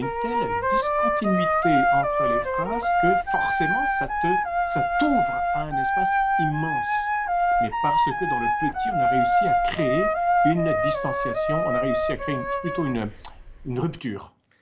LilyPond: \new Staff \with { instrumentName = "flute" } { \time 4/4 \tempo 4 = 148 ais'4. c''8 d''4 dis''4 | f''4 d''4 c''8 ais'8 f''4 | g''2 gis''4 f''4~ | f''2 g''2 |
gis''2 f''4 ais''4 | gis''4. fis''8 f''2 | dis''4 f''4 dis''4 cis''4 | dis''2 cis''2 | }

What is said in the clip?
une telle discontinuité entre les phrases que forcément ça te ça t'ouvre à un espace immense. Mais parce que dans le petit, on a réussi à créer une distanciation, on a réussi à créer plutôt une, une rupture.